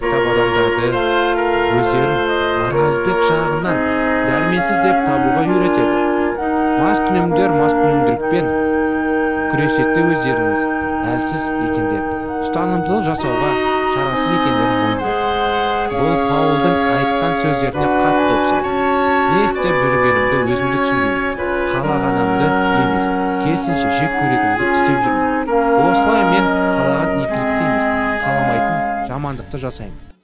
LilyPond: <<
  \new Staff \with { instrumentName = "flute" } { \time 4/4 \tempo 4 = 66 cis''4 f''4. dis''8 cis''4 | dis''4 f''8 fis''8 gis''4 fis''4 | f''4 g''2.~ | g''4. fis''4 ais''4 gis''8~ |
gis''8 fis''4 f''2 fis''8 | gis''8 a''4 gis''2~ gis''8 | fis''2 f''8 fis''8 gis''4 | f''4 dis''2 f''4 | }
  \new Staff \with { instrumentName = "oboe" } { \time 4/4 ais'4 c''8 ais'8 c''4 ais'4 | gis'2 ais'2~ | ais'1~ | ais'2~ ais'8 dis''4.~ |
dis''8 c''4 cis''2 b'8~ | b'8 cis''4 d''4 cis''4 b'8 | ais'2 gis'2 | ais'2 gis'2 | }
  \new Staff \with { instrumentName = "clarinet" } { \time 4/4 f'1 | dis'4 cis'8 dis'8 f'4 dis'4 | d'4 dis'2.~ | dis'2~ dis'8 fis'4 dis'8~ |
dis'8 gis'2. fis'8~ | fis'2.~ fis'8 f'8 | cis'2~ cis'8 dis'8 f'8 dis'8 | cis'2 c'4 gis4 | }
  \new Staff \with { instrumentName = "bassoon" } { \time 4/4 ais4 a2 ais4 | c'4 cis'4 d'4 dis'4 | ais4 dis2.~ | dis2~ dis8 dis'4 c'8~ |
c'8 gis4 cis'2 d'8~ | d'8 cis'4 b4 cis'4 cis8 | fis2 cis4 cis'8 c'8 | ais8 gis8 fis4 gis4 cis4 | }
>>